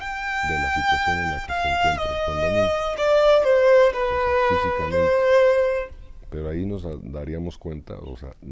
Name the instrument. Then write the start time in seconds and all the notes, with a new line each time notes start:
violin
0.00 G5
1.48 F5
1.97 D#5
2.97 D5
3.43 C5
3.93 B4
4.90 C5